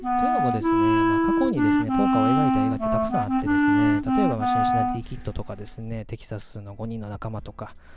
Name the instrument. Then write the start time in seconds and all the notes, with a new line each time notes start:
clarinet
0.00 B3
0.60 E4
1.53 D4
1.85 C4
2.78 A3
3.09 B3
3.26 C4
3.43 D4
4.02 C4
4.37 B3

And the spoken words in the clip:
というのもですね、まあ過去にですね、ポーカーを描いた映画ってたくさんあってですね、例えばまシンシナティキッドとかですね、テキサスの5人の仲間とか、